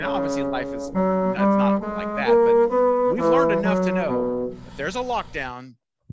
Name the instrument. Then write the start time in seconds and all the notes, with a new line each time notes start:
bassoon
0.00 C#3
0.93 F#3
1.37 G3
1.79 G#3
2.24 A#3
2.68 B3
3.17 E3
3.63 F#3
4.05 B2